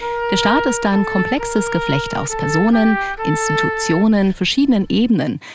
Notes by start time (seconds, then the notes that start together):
0.00 A#4
0.91 A4
1.38 A#4
2.29 A4
2.71 G4
3.17 A4